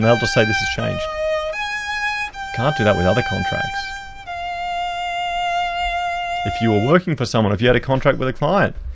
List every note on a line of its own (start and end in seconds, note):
0.00 0.77 G5
0.79 1.52 D#5
1.52 2.29 G#5
2.33 4.25 G5
4.25 6.93 F5